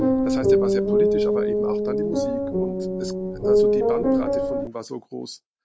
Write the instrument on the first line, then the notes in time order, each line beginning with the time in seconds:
tuba
0.00 C4
0.43 G3
0.85 G#3
2.12 C#4
2.52 F#3
3.42 G#3
3.80 A#3
4.03 C4
4.23 C#4